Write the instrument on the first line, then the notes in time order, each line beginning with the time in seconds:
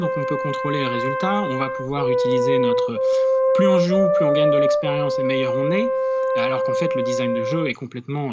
horn
0.00 C5
1.96 B4
2.93 C5
3.89 D5
4.83 C5